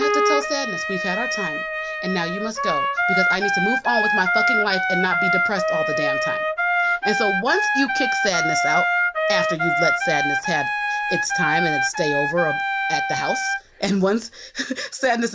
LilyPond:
\new Staff \with { instrumentName = "trumpet" } { \time 4/4 \tempo 4 = 141 gis'4 dis''2.~ | dis''2 cis''4 f''4 | g''4 gis''4 f''4 fis''4 | f''4 dis''2~ dis''8 f''8~ |
f''8 g''4 gis''4 g''4 f''8~ | f''4. dis''4 f''4 g''8~ | g''8 gis''2 g''4. | gis''4 g''2. | }